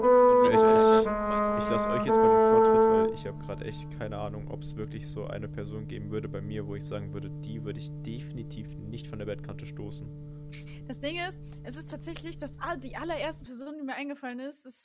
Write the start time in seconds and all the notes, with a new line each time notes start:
0.00 B3
0.50 A3
1.04 G#3
2.06 A3
3.09 D3